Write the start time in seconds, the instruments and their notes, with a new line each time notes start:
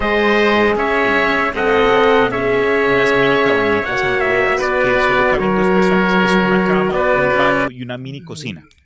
0.00 cello G#3, horn G#4, oboe C5, trumpet D#5
0.75 cello C#4, oboe C#5, trumpet E5
1.53 cello C4, horn A4, oboe D#5, trumpet F#5
2.30 cello C#4, horn G#4, oboe C#5, trumpet E5
3.83 cello A#3, horn F#4, trumpet F#5
4.20 trumpet E5
4.57 cello B3, oboe B4, trumpet D5
5.38 cello F#3, oboe A#4, trumpet C#5
6.90 cello B3, oboe B4, trumpet D5
7.33 cello C#4